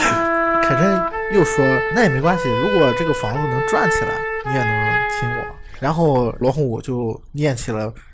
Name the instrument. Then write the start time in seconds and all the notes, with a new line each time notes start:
oboe
0.00 E4
1.11 A4
2.22 B4
3.34 A4
4.44 G#4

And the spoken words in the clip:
凯珍又说：“那也没关系，如果这个房子能转起来，你也能亲我。”然后罗红武就念起了